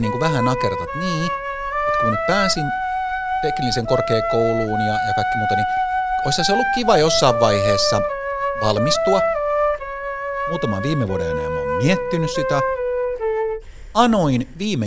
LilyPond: \new Staff \with { instrumentName = "flute" } { \time 4/4 \tempo 4 = 141 b'2 cis''2 | d''4 e''4 fis''2~ | fis''4 e''2 fis''4~ | fis''2. g''4 |
fis''8 e''8 d''2 cis''4~ | cis''8 d''8 e''4 d''4 cis''4~ | cis''2 b'2~ | b'4 c''4 b'4 a'4 | }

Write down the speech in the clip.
niin kuin vähän nakertat niin, että kun mä nyt pääsin teknillisen korkeakouluun ja, ja kaikki muuta, niin olisi se ollut kiva jossain vaiheessa valmistua. Muutaman viime vuoden enää mä oon miettinyt sitä. Anoin viime